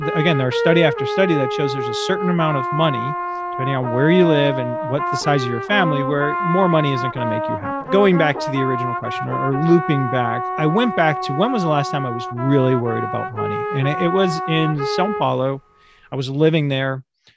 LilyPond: \new Staff \with { instrumentName = "trombone" } { \time 4/4 \tempo 4 = 126 gis'4 ais'4 gis'2~ | gis'4 f'2. | dis'2~ dis'8 f'8 g'4 | c'4 f'2 dis'4 |
cis'8 c'8 cis'8 dis'8 f'4 fis'8 f'8 | fis'1~ | fis'2 e'4 fis'4 | gis'4 fis'2 gis'4 | }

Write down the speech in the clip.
Again, there's study after study that shows there's a certain amount of money, depending on where you live and what the size of your family, where more money isn't going to make you happy. Going back to the original question or, or, looping back, I went back to when was the last time I was really worried about money? And it, it was in Sao Paulo. I was living there